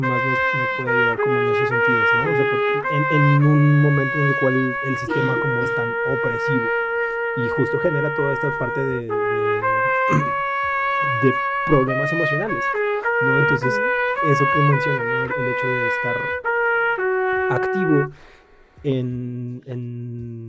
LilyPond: \new Staff \with { instrumentName = "trumpet" } { \time 4/4 \tempo 4 = 106 c''4. ais'8 gis'4 ais'4 | gis'4 c''4 cis''2~ | cis''4 ais'2.~ | ais'1 |
gis'4 c''4 cis''2~ | cis''4 dis''4 cis''8 gis'8 ais'4 | b'4 cis''4 b'8 ais'8 b'4~ | b'4 ais'4 fis'2 | }